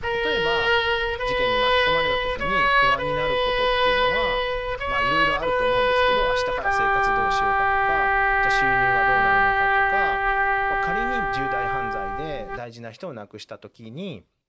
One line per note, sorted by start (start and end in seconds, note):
0.02 1.18 A#4
1.18 2.38 B4
2.39 2.98 C#5
2.98 4.78 B4
4.79 5.39 C#5
5.41 6.61 B4
6.62 12.59 G4